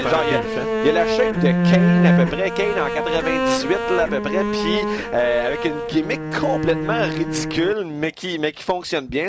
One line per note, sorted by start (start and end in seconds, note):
0.00 0.43 A#3
0.43 1.34 A3
1.35 2.26 F3
2.29 3.20 A#3
3.21 3.60 C4
3.60 4.06 A#3
4.07 4.98 G#3
5.00 5.91 A#3
5.91 7.73 D#3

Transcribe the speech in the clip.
Genre, il y, a, hein? il y, a la shape de Kane à peu près, Kane en 98 là à peu près, puis avec une gimmick complètement ridicule, mais qui mais qui fonctionne bien.